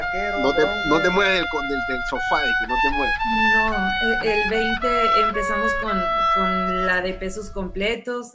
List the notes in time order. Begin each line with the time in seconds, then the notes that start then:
0.00 F5
2.14 F#5
2.68 A5
2.92 G#5
3.18 A5
3.71 F#5
4.25 G#5
4.53 F#5
4.80 E5
5.33 C#5
5.86 E5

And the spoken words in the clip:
no, te, no te mueves del, del, sofá, de que no te mueves. No, e, el 20 empezamos con, con la de pesos completos.